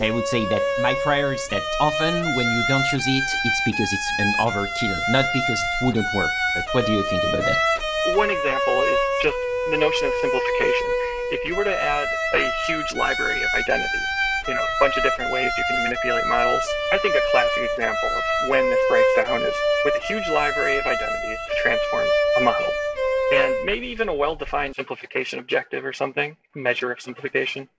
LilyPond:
\new Staff \with { instrumentName = "violin" } { \time 4/4 \tempo 4 = 81 cis''2 dis''4 f''4 | g''4 gis''4 f''2 | fis''4 dis''4 e''8 dis''8 cis''4~ | cis''8 b'2. e''8~ |
e''4. fis''4 g''4 e''8~ | e''8 f''4 e''4 d''4. | e''4 c''4 d''4 e''4~ | e''4 d''2 c''4 | }